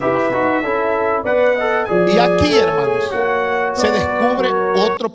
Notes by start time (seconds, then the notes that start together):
0.00 E4 G4 B4 E5
0.32 D#4 F#4
0.62 C#4 E4 A4
1.23 B3 B4 D5 F#5
1.55 A4 D#5
1.84 F3 G#4 D5 G#5
2.48 A3 A4 C#5
2.83 G#4
3.10 A#3 F#4 F#5
3.75 B3 D5
4.07 B4
4.36 F#3 A#4
4.42 C#5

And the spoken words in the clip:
lo imaginó. Y aquí, hermanos, se descubre otro